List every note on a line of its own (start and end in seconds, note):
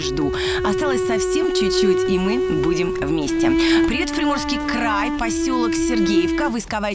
0.00 3.26 F#4
3.27 3.91 E4
3.91 5.22 D4
5.22 6.52 E4